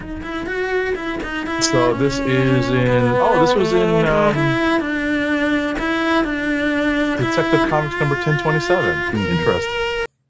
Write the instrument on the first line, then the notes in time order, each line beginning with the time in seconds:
cello
0.00 D#4
0.22 E4
0.46 F#4
0.95 E4
1.23 D#4
1.46 E4
1.90 C#4
2.87 B3
3.57 A3
4.09 G#3
4.34 E4
4.80 D4
5.78 E4
6.24 D4
7.21 E4
7.69 F4
9.15 A#4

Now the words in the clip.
So this is in oh, this was in um Detective Comics number 1027. Mhm. Interesting.